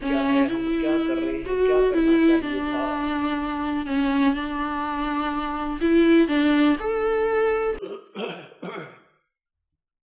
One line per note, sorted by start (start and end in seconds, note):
0.02 0.48 C#4
0.48 1.44 E4
1.45 1.93 F#4
1.93 2.42 E4
2.42 3.86 D4
3.86 4.34 C#4
4.34 5.79 D4
5.80 6.28 E4
6.28 6.76 D4
6.79 7.76 A4